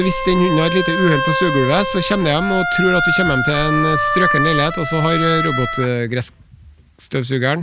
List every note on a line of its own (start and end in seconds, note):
0.00 2.33 C5
2.36 3.53 F5
3.53 4.69 D5
4.69 5.87 E5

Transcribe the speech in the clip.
hvis den hunden har et lite uhell på stuegulvet, så kommer de hjem og tror at du kommer hjem til en strøken leilighet, og så har robotgressstøvsugeren